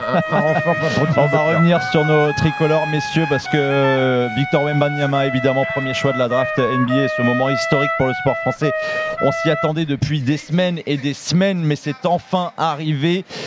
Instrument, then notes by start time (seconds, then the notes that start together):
trumpet
0.00 D#5
1.12 E5
1.74 F#5
2.27 G#5
3.44 F#5
3.70 G#5
3.83 A5
3.97 F#5
5.13 E5
6.29 D#5
6.57 C#5
6.89 D#5
7.44 E5
8.00 F#5
8.27 E5
8.61 D#5
9.16 E5